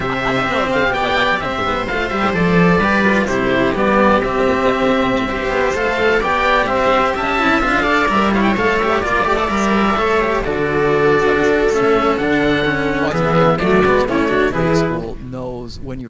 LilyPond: <<
  \new Staff \with { instrumentName = "oboe" } { \time 4/4 \tempo 4 = 128 e''4. f''8 g''4 e''4 | f''8 e''8 d''2 c''4 | d''4 e''2.~ | e''16 f''4 g''4 e''4 a''8.~ |
a''16 f''4 e''8 f''16 g''16 f''8 e''8 d''8.~ | d''16 e''2 d''4.~ d''16~ | d''4 e''4 fis''2 | e''4 d''4 cis''4 b'4 | }
  \new Staff \with { instrumentName = "viola" } { \time 4/4 c''2 d''4 c''4~ | c''2 b'4 g'4~ | g'2.~ g'16 c''8.~ | c''4~ c''16 d''4 c''4 e''8.~ |
e''8. d''4 cis''4. d''8.~ | d''4~ d''16 cis''4 a'4.~ a'16~ | a'1 | gis'4 fis'4 e'8 fis'8 gis'4 | }
  \new Staff \with { instrumentName = "cello" } { \time 4/4 g'1 | f'8 g'8 a'4 g'8 f'8 e'4 | b4 c'2~ c'16 g'8.~ | g'16 a'4 g'2~ g'8 e'16~ |
e'16 f'8 a'8 ais'8 e'8 a'8 g'8 f'8 g'16 | a'16 ais'4 a'8 g'8 fis'4.~ fis'16~ | fis'4 cis'4 d'4 cis'4 | b4 a8 b8 cis'8 d'8 e'4 | }
  \new Staff \with { instrumentName = "cello" } { \time 4/4 c4 c'4 b4 c'8 b8 | a8 g8 f4 g4 c4 | g4 c'2~ c'8. b16~ | b16 a4 b4 c'4 cis'8.~ |
cis'16 d'4 g4 a4 ais8 a16~ | a16 g4 a4 d4.~ d16 | d'4 a4 d2 | e4 fis8 gis8 a4 e4 | }
>>